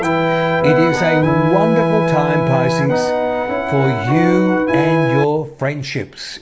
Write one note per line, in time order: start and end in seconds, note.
0.00 0.60 E3
0.00 0.93 E4
0.00 3.75 B4
0.00 0.62 G5
0.61 1.21 B3
0.61 1.22 F#5
0.94 1.24 D#4
1.22 2.87 E3
1.22 2.89 E4
1.22 2.87 G#5
2.87 3.47 B3
2.87 3.48 D#4
2.87 4.67 F#5
3.48 4.08 C#4
3.48 4.07 E4
3.75 4.05 A#4
4.07 4.67 D#4
4.07 4.67 F#4
4.07 5.24 B4
4.67 5.24 E4
4.67 5.24 G#5